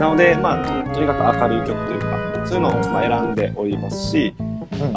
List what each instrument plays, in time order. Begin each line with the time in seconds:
0.00 bassoon A#3, clarinet A#4, oboe C#5, flute F#5
0.43 bassoon C4, oboe D#5
0.84 bassoon C#4, clarinet G#4, oboe C#5, flute F5
1.67 bassoon G#3, oboe B4, flute D#5
2.50 bassoon A#3, clarinet C#4, oboe A#4, flute F#5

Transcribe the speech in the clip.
なので、まあと、とにかく明るい曲というか、そういうのをまあ選んでおりますし、うん。